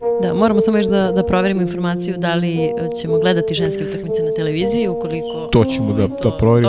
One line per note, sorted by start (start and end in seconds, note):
0.01 0.51 A#3
0.51 1.01 A3
1.03 1.54 A#3
1.54 2.54 F3
2.54 3.05 A#3
3.06 3.56 A3
3.56 4.07 G3
4.07 4.58 A3
4.59 5.60 A#3
5.60 6.09 C4
6.09 6.60 C#4